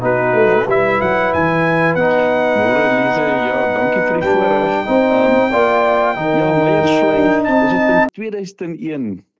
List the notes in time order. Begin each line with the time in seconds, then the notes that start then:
0.00 B3 D#4 F#4 B4
0.33 A3
0.64 G3 E4 B4 E5
1.00 F#3 F#5
1.33 E3 G#5
1.95 B3 D#4 F#5
4.20 G3 D4 G5
4.85 C4 D#4 C5
5.49 A#3 F4 D5
6.15 D#3 D#4 A#4
6.80 D#4
7.15 D4
7.43 C4 D#5 A5